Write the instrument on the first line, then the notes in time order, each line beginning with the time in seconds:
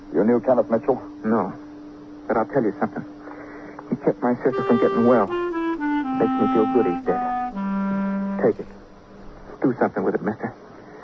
clarinet
0.00 D4
4.50 G4
5.27 F4
5.51 E4
5.77 D4
6.02 C4
7.03 B3
7.52 G3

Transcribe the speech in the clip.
You knew Kenneth Mitchell? No. But I'll tell you something. He kept my sister from getting well. Makes me feel good he's dead. Take it. Do something with it, mister.